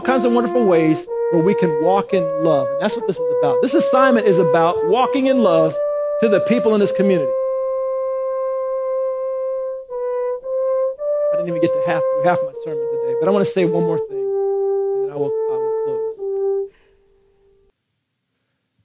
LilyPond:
\new Staff \with { instrumentName = "horn" } { \time 4/4 \tempo 4 = 115 f'2 ais'2 | cis''4. ais'16 a'16 b'4 cis''4 | b'4 a'8 b'8 cis''4 d''4~ | d''4 c''2.~ |
c''2. b'4 | c''4 d''4 c''2 | ais'2 a'4 g'4~ | g'4 a'2 g'4 | }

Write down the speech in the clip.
kinds of wonderful ways where we can walk in love. And that's what this is about. This assignment is about walking in love to the people in this community. I didn't even get to half through half my sermon today, but I want to say one more thing, and then I will, I will close.